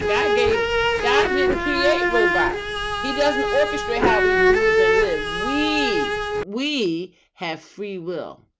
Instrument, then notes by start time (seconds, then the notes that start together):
cello
0.00 G#4
0.51 A#4
0.99 G#4
1.25 F#4
1.53 F4
2.50 G#4
4.07 F#4
4.54 A4
5.04 G#4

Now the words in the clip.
God gave God didn't create robots. He doesn't orchestrate how we move and live. We we have free will.